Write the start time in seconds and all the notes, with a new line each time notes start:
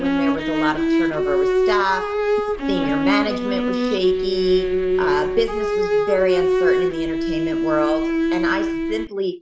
0.00 C#4
0.38 D#4
0.76 E4
1.13 F#4
1.84 G#4
2.59 C#4
3.26 B3
4.01 F#3
5.47 G#4
6.18 F#4
6.91 E4